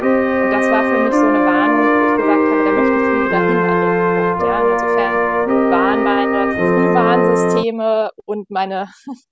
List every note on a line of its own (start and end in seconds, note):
0.00 1.10 C4
0.00 1.09 G4
0.00 1.66 C5
0.00 1.11 D#5
1.10 2.19 D4
1.10 2.19 F4
1.10 2.17 D5
1.66 3.29 A#4
2.17 2.74 D#4
2.17 3.29 G4
2.17 4.35 C5
2.75 3.29 C4
3.29 4.38 F3
3.29 5.47 F4
3.29 4.38 A4
4.38 5.46 A#3
4.38 6.56 A#4
4.38 5.47 D5
5.46 6.55 C4
5.46 6.56 G4
5.46 7.63 D#5
6.56 7.63 F3
6.56 7.63 C4
6.56 7.63 A4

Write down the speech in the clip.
und das war für mich so eine Warnung, wo ich gesagt habe, da möchte ich nie wieder hin an den Punkt. Ja, und insofern waren meine Frühwarnsysteme und meine